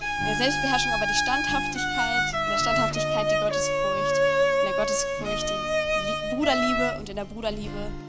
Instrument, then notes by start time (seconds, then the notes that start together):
violin
0.00 G#5
1.75 F#5
2.32 E5
2.94 D#5
3.50 C#5
5.24 D#5
6.42 E5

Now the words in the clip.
In der Selbstbeherrschung aber die Standhaftigkeit, in der Standhaftigkeit die Gottesfurcht, in der Gottesfurcht die Bruderliebe und in der Bruderliebe